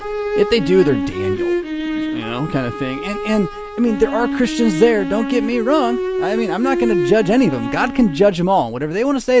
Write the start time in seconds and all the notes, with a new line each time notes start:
0.00 G#4
0.55 C#4
1.11 F#4
1.36 F4
1.63 D#4
2.20 G#4
3.85 C#4
4.42 D#4
4.94 C#4
5.52 F#4
6.60 F4
7.17 C#4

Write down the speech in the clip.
If they do, they're Daniel usually, you know, kind of thing. And and I mean, there are Christians there. Don't get me wrong. I mean, I'm not going to judge any of them. God can judge them all. Whatever they want to say,